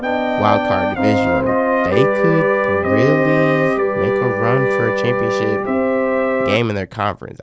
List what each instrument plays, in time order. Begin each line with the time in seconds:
0.00 tuba B3, trombone D4, horn D#5, trumpet G5
0.48 horn D5
0.95 tuba C4, trombone D#4, horn C5, trumpet F5
1.44 trombone F4, trumpet D#5
1.89 tuba G3, trombone G4, horn B4, trumpet D5
2.82 tuba C4, horn C5, trumpet D#5
3.76 tuba G3, horn B4, trumpet D5
5.64 tuba C4, horn C5, trumpet E5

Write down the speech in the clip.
wild card divisional. They could really make a run for a championship game in their conference.